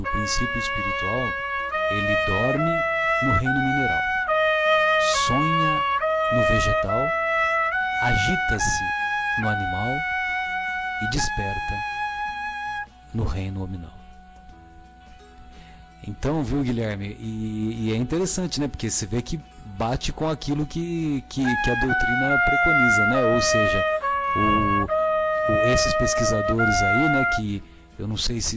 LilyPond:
\new Staff \with { instrumentName = "trumpet" } { \time 4/4 \tempo 4 = 70 cis''2 dis''4 e''4 | fis''4 dis''4 cis''4 dis''4 | e''4 fis''4 gis''4 fis''4~ | fis''4 gis''2 fis''4~ |
fis''1~ | fis''1~ | fis''4 gis''8 fis''8 f''4 dis''4 | cis''4 dis''2 f''4 | }